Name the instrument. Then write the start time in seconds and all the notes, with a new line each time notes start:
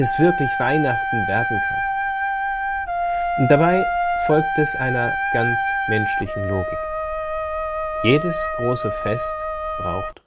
flute
0.00 G5
2.86 F5
4.30 G5
6.24 D#5